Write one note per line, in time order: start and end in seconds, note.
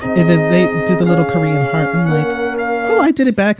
0.00 1.03 C4
0.00 1.03 D#4
0.00 2.04 G#4
0.00 1.02 D#5
1.04 3.06 C#4
1.04 2.06 C#4
1.04 2.05 F5
2.05 3.06 A#3
2.05 3.06 A#4
2.05 2.56 F#5
2.58 3.06 F5